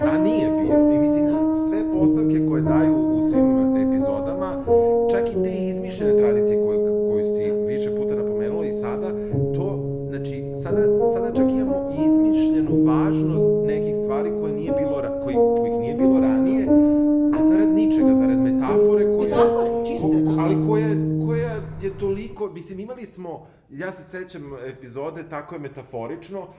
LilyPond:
\new Staff \with { instrumentName = "tuba" } { \time 4/4 \tempo 4 = 90 dis'4 d'4 dis'4 dis4 | dis'4 c'4 cis'4 ais4 | fis4 gis2.~ | gis2 cis2 |
gis8 ais8 c'8 cis'8 dis'4 dis4 | gis2 cis'4 ais4 | c'4 d'4 dis'4 c'4 | gis4 ais4 dis2 | }